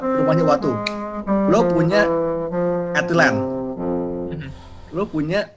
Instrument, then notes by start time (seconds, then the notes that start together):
bassoon
0.00 C4
0.59 G#3
1.26 G3
1.56 F3
1.88 E3
2.50 F3
3.13 C3
3.76 F2